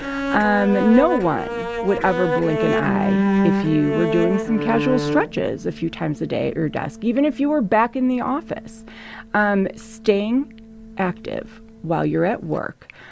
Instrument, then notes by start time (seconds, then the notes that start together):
cello
0.00 C#4
0.41 B3
1.21 A#3
2.02 B3
2.43 A3
2.83 G3
3.64 A3
4.45 D3
5.26 A3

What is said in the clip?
Um, no one would ever blink an eye if you were doing some casual stretches a few times a day at your desk, even if you were back in the office. Um, staying active while you're at work